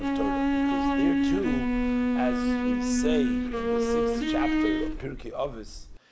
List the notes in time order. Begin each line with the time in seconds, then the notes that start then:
0.00 C#4
1.43 B3
3.52 A#3
4.21 D#4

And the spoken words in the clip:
of Torah, because there too, as we say in the sixth chapter of Pirkei Avos,